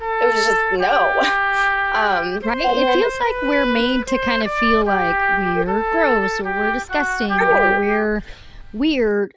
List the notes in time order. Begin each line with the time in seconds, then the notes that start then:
0.00 A4
0.78 G4
2.42 C5
3.24 B4
4.06 C5
4.44 D5
4.85 G4
5.66 A4
6.43 G4
6.89 F#4
7.28 G4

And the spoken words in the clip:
It was just no. Um, right. It then, feels like we're made to kind of feel like we're gross or we're disgusting right. or we're weird.